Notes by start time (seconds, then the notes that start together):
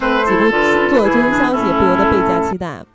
0.00 A3 C4 B4 C5
0.25 E4 A4
0.50 D3 F4 B4
1.01 E3 E4 G#4
1.28 D4
1.51 A2 C#4 E4 A4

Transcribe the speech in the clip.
几部新作的最新消息，不由得倍加期待。